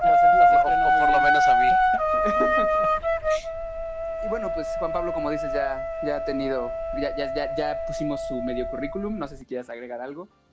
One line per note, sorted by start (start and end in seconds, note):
0.00 0.64 F5
0.64 1.98 F#5
1.98 2.99 D#5
3.02 3.19 E5
3.22 3.36 D#5
3.36 9.41 E5